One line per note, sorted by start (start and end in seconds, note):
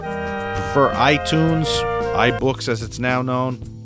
0.00 0.83 G3
0.00 0.81 A#4
0.00 1.62 D#5
0.00 0.80 G5
0.81 1.60 G#3
0.81 1.59 C5
0.81 2.39 F5
1.59 2.39 A#3
1.59 2.39 A#4
1.59 2.04 D5
2.04 2.39 C5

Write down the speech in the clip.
prefer iTunes, iBooks as it's now known,